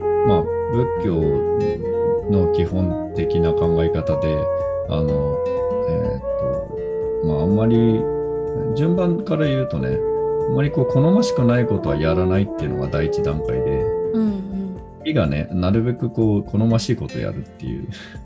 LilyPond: \new Staff \with { instrumentName = "horn" } { \time 4/4 \tempo 4 = 135 gis'4 ais'4. gis'4. | ais'4 gis'4 dis'4 gis'4~ | gis'4 cis''2 b'4~ | b'2 cis''4 a'4~ |
a'1~ | a'4 d''4 a'2 | b'2 a'8 e'8 fis'4 | e'8 fis'8 gis'4 a'2 | }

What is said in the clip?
まあ、仏教の基本的な考え方であの、えーとまあ、あんまり順番から言うとねあんまりこう好ましくないことはやらないっていうのが第一段階で、うんうん。意がねなるべくこう好ましいことをやるっていう